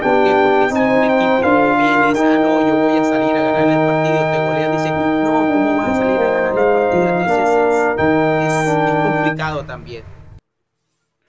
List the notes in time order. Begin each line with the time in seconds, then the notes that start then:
0.00 B3 D4 G4 G5
0.70 C4 D#4 C5 G#5
1.09 G5
1.42 D4 F4 F5
1.79 A#4
2.14 D#4 G5
3.54 D#3
4.96 D#4
5.47 D4
5.84 C4 C5
6.16 A#3
6.54 G#3 F5
6.92 F3
7.25 A#3 D4 A#4
7.96 D#3 D#4 G5
8.65 D4